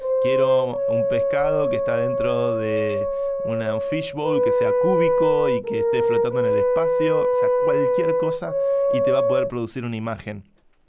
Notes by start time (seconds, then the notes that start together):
0.00 C5
0.71 C#5
4.22 B4
5.63 A#4
6.30 B4
8.44 C#5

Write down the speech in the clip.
Quiero un pescado que está dentro de una, un fishbowl que sea cúbico y que esté flotando en el espacio. O sea, cualquier cosa y te va a poder producir una imagen.